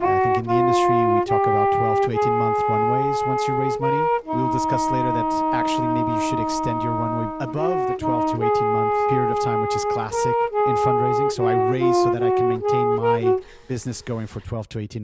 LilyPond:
\new Staff \with { instrumentName = "saxophone" } { \time 4/4 \tempo 4 = 143 fis'4 f'2 g'4~ | g'4 gis'2.~ | gis'4 ais'4 dis'2~ | dis'1~ |
dis'2 fis'4 dis'4 | gis'1 | ais'4 gis'2 fis'4 | f'4 fis'4 gis'4 ais'8 fis'8 | }